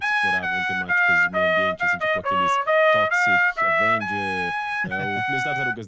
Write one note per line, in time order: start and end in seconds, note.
0.01 0.41 G#5
0.41 0.86 F#5
0.87 1.32 F5
1.33 1.77 D#5
1.79 2.00 F5
2.00 2.22 D#5
2.23 2.65 C#5
2.65 3.10 D#5
3.10 3.54 F5
3.56 4.00 E5
4.00 4.88 G#5
4.89 5.76 F#5